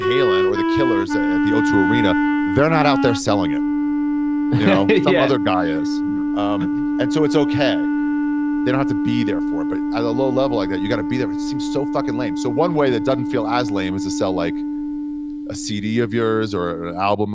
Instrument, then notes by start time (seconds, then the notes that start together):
clarinet
0.00 F#4
0.53 E4
1.06 D4
2.66 C#4
3.23 D4